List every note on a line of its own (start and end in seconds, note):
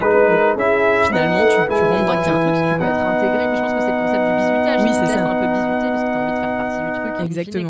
0.00 0.55 G#3
0.00 0.57 D#4
0.00 0.56 B4
0.00 0.29 B4
0.29 0.55 A#4
0.55 1.11 C#4
0.55 1.11 E4
0.55 1.09 G#4
0.55 1.12 E5
1.09 1.38 B3
1.09 1.67 D#4
1.09 7.26 B4
1.09 1.68 F#5
1.38 1.66 A3
1.67 1.97 G#3
1.67 2.79 E4
1.67 2.79 G#5
1.98 2.24 F#3
2.24 2.80 E3
2.79 7.26 B3
2.79 7.26 D#4
2.79 7.26 F#5